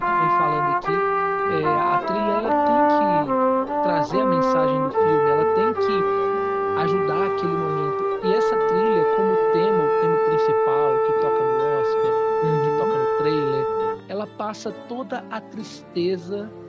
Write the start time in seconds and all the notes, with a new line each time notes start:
0.00 F4
0.84 G4
1.64 F4
2.02 E4
2.46 D4
3.26 C4
3.67 D4
4.12 C4
4.93 A4
5.75 G4
8.21 A4